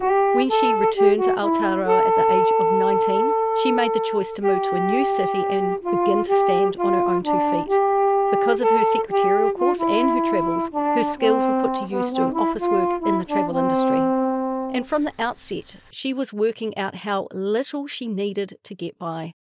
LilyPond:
\new Staff \with { instrumentName = "saxophone" } { \time 4/4 \tempo 4 = 129 g'4 a'4 g'8 fis'8 e'4 | a'1~ | a'4. g'2~ g'8~ | g'8 f'4 g'4 f'4 d'8~ |
d'8 g'2 a'4 g'8~ | g'8 f'8 e'2 d'4 | c'4. b8 c'8 e'8 f'4 | e'8 d'8 c'2. | }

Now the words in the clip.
When she returned to Aotearoa at the age of 19, she made the choice to move to a new city and begin to stand on her own two feet. Because of her secretarial course and her travels, her skills were put to use doing office work in the travel industry. And from the outset, she was working out how little she needed to get by.